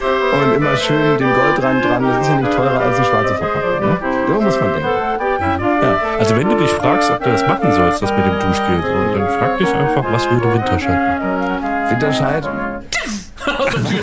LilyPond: <<
  \new Staff \with { instrumentName = "flute" } { \time 4/4 \tempo 4 = 150 e''2. g''4 | gis''4 g''4 f''2 | dis''4 d''4 c''4 e''4 | fis''4 g''4 f''8 e''4. |
d''4 f''4 g''4 f''4 | g''8. gis''16 g''4 gis''4 f''4 | fis''4 gis''4 fis''4 f''4 | dis''8 f''16 fis''16 f''4 dis''4 cis''4 | }
  \new Staff \with { instrumentName = "oboe" } { \time 4/4 c''4. d''8 c''4 d''4 | c''4 ais'8 c''8 b'8 c''8 d''4~ | d''8 c''4 b'8 g'4 c''4~ | c''4 d''8 e''8 d''4. cis''8 |
a'4 d''4 e''4 d''4 | dis''2. cis''4~ | cis''4 c''4 cis''8 dis''8 gis'4 | ais'4 gis'4. fis'8 f'4 | }
  \new Staff \with { instrumentName = "clarinet" } { \time 4/4 g'4 a'8 b'4 a'8 g'8 f'8 | dis'8 f'8 g'4 gis'4 g'4~ | g'8 gis'4 g'8 e'4 g'4 | a'4 g'8 e'8 f'8 g'8 a'4 |
f'4 a'4 ais'4 a'4 | ais'2 gis'2 | cis'8 dis'8 f'4. dis'8 cis'4~ | cis'2 c'4 gis4 | }
  \new Staff \with { instrumentName = "bassoon" } { \time 4/4 c'8 b8 a8 gis8 a4 b4 | c'8 d'8 dis'4 d'8 c'8 b4 | c'8 gis8 f8 g8 c4 c'4 | b8 a8 b8 cis'8 d'4 a4 |
d4 d'4 cis'4 d'4 | g2 c'4 cis'8 c'8 | ais4 gis4 ais8 c'8 cis'4 | fis4 gis4 gis,4 cis4 | }
>>